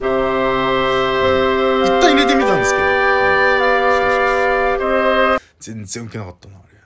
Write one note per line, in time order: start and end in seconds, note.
0.01 1.20 C3
0.01 5.38 G4
0.01 2.38 C5
0.01 1.80 E5
1.20 2.38 C4
1.80 2.39 F5
2.38 4.78 B3
2.38 4.78 D5
2.38 3.59 G5
3.59 4.79 F5
4.78 5.38 C4
4.78 5.38 C5
4.78 5.38 D#5